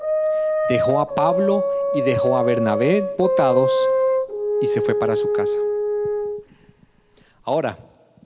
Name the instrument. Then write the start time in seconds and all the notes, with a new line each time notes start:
horn
0.00 D#5
1.07 C#5
3.20 C5
4.29 G#4